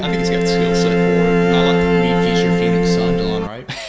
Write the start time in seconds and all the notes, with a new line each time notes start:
0.00 F3 C4 A4 F5